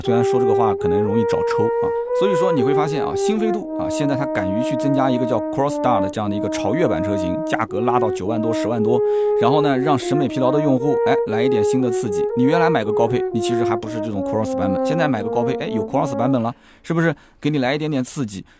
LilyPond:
\new Staff \with { instrumentName = "horn" } { \time 4/4 \tempo 4 = 117 g'4. gis'8 ais'2 | b'4 g'8 gis'8 g'8 f'8 dis'4~ | dis'2. d'4 | dis'2. fis'4 |
dis'4 gis'2 fis'8 f'8 | dis'4 ais'4 gis'4 fis'8 gis'8 | ais'4 gis'8 fis'8 f'4 dis'8 cis'8 | c'4. ais4 a8 cis'4 | }